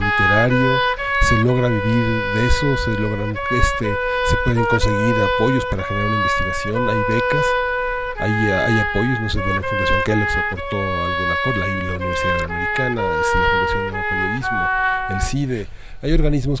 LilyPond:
\new Staff \with { instrumentName = "oboe" } { \time 4/4 \tempo 4 = 125 gis'4 b'4 cis''4 b'4~ | b'2. cis''4 | b'4. ais'8 b'2 | cis''2 b'2~ |
b'4 gis'2~ gis'8 cis''8 | c''4 gis'4 cis''2~ | cis''4 c''4 gis'4 ais'4~ | ais'4 gis'4 fis'2 | }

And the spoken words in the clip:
literario? ¿Se logra vivir de eso? ¿Se logran, este, se pueden conseguir apoyos para generar una investigación? ¿Hay becas? Hay, hay apoyos, no sé, bueno, Fundación Kellogg's aportó alguna cosa, la, la Universidad Iberoamericana, es la Fundación Nuevo Periodismo, el CIDE, hay organismos